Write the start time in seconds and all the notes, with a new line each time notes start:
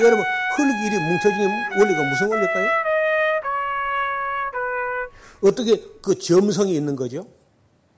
0.00 F#5
0.56 G#5
1.70 F#5
2.31 E5
2.84 D#5
3.42 C#5
4.53 B4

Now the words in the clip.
여러분 흙이 이 뭉쳐지는 원리가 무슨 원리일까요? 어떻게 그 점성이 있는 거죠?